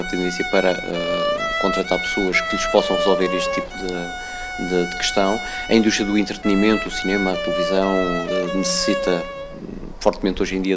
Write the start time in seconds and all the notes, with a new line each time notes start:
0.00 F#5
0.93 D5
1.38 E5
1.84 F#5
2.32 E5
2.75 D5
3.20 C#5
3.70 F#5
6.42 E5
6.90 F#5
7.32 D5
7.82 E5
8.27 D5
8.45 C#5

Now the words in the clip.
a tendência para uh, contratar pessoas que lhes possam resolver este tipo de, de, de, questão. A indústria do entretenimento, o cinema, a televisão, necessita fortemente hoje em dia